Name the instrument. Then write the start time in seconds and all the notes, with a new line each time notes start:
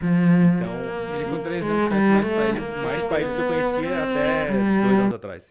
cello
0.01 F3
0.64 A#3
1.60 G#3
1.90 G3
2.22 A3
2.58 A#3
3.20 B3
3.84 C4
4.48 G3